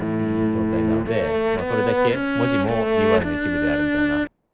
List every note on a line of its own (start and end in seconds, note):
0.00 1.06 A2
1.06 1.59 A3
1.59 2.12 B3
2.14 2.67 C#4
2.68 3.21 A3
3.22 4.27 D4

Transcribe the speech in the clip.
うん状態なので、まあそれだけ文字も UI の一部であるみたいな